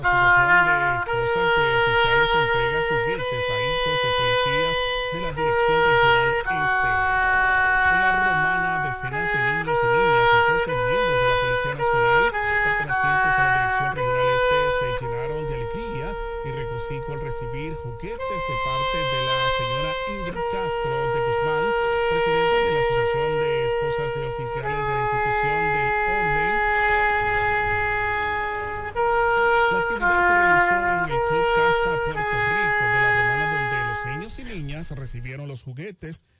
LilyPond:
\new Staff \with { instrumentName = "oboe" } { \time 4/4 \tempo 4 = 56 f'4 ais'2 b'4~ | b'4 ais'4 fis'2~ | fis'8 gis'8 ais'4 b'4 ais'8 gis'8 | fis'4 b'4 ais'2~ |
ais'4 c''2 ais'4~ | ais'2. gis'4~ | gis'2. ais'4 | f'4 ais'4 gis'2 | }